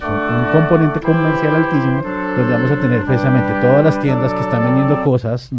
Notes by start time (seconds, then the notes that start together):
0.00 D3 A3 F#4 D5
1.01 E3 E4 G4 C5
2.01 F#3 D4 A4
3.05 G3 G4 B4
4.05 F#3 A4 D5
4.58 C4